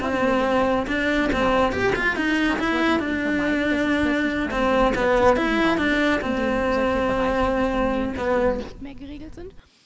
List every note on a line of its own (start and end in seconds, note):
0.00 0.86 C4
0.87 1.30 D4
1.32 1.72 C4
1.72 1.93 G4
1.95 2.15 F4
2.15 2.58 D#4
2.59 2.99 E4
2.99 4.49 D4
4.50 4.93 C4
4.95 5.36 B3
5.36 5.77 E4
5.77 6.20 D4
6.21 8.14 C4
8.17 8.60 B3